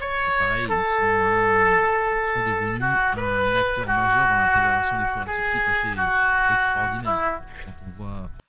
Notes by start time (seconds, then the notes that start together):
0.00 C#5
0.68 A4
2.80 F#4
3.16 B4
3.86 F#4
5.26 G#4
5.96 F#4
7.05 E4